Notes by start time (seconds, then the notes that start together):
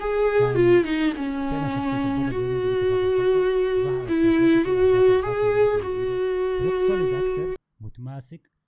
0.00 G#4
0.55 F4
0.84 D#4
1.16 C#4
2.31 F#4
4.08 E4
4.65 F#4
5.22 G#4
5.82 F#4